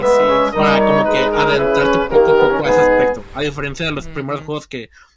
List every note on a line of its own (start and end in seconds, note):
0.00 0.52 G#3
0.00 0.26 B3
0.00 0.52 B4
0.00 0.51 E5
0.27 0.53 C#4
0.51 1.06 G3
0.51 1.57 D#4
0.51 1.04 A#4
0.51 0.77 D#5
0.79 1.04 C#5
1.04 1.58 G#3
1.04 2.10 G#4
1.04 1.30 B4
1.32 1.57 A#4
1.57 2.10 C#3
1.57 1.82 E4
1.57 2.10 B4
1.82 2.08 C#4
2.10 2.62 D#3
2.10 2.35 A#3
2.10 2.62 G4
2.10 2.62 A#4
2.35 2.48 B3
2.49 2.62 C#4
2.62 3.15 G#2
2.62 3.16 B3
2.62 3.15 D#4
2.62 3.17 G#4